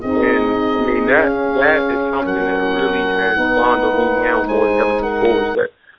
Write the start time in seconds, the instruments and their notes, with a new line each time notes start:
0.00 tuba C4, saxophone D#4, horn G#4, oboe D#5
1.14 saxophone C#4, tuba C#4, oboe F5
2.24 tuba F#3, horn A#4, oboe F#5
3.33 tuba B3, saxophone D#4, horn B4
3.92 tuba A#3
4.47 tuba G#3, horn C5, oboe G#5
5.01 horn A#4, oboe F#5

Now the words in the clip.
and I mean that that is something that really has dawned on me now more than ever before. Is that